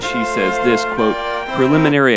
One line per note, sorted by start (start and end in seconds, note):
0.00 1.01 A3
0.00 1.46 F4
0.00 0.96 C5
0.00 0.96 F5
0.96 1.46 A#3
0.96 1.46 D5
0.96 1.92 G5
1.46 1.92 C4
1.46 1.92 E4
1.46 1.70 C5
1.70 1.92 A#4